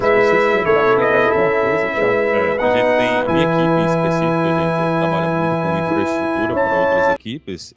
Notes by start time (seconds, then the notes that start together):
0.00 G#3 E4 B4 E5
0.65 A3 A4 C#5
0.96 B3 D#5
1.31 C#4 E5
1.93 G#3 B4
2.58 B3 D#4 F#5
3.25 E3 E4 G#5
5.86 E4
6.52 C#4 C#5 A5